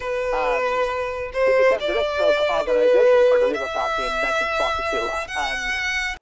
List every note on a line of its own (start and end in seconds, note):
0.00 1.31 B4
1.33 1.77 C5
1.79 2.66 D5
2.66 3.53 B4
3.53 5.27 E5
5.27 6.16 F#5